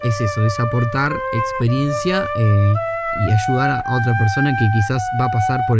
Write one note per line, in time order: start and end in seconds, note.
0.00 1.08 D5
1.08 1.62 C5
1.66 2.74 D5
2.74 3.27 E5
3.27 3.82 F#5
3.82 4.91 G5
4.92 5.73 F#5